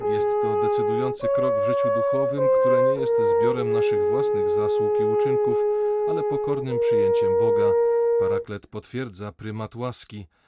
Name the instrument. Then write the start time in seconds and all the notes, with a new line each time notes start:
horn
0.00 G#4
1.20 C#5
2.37 C5
2.97 A#4
3.55 G#4
6.68 A#4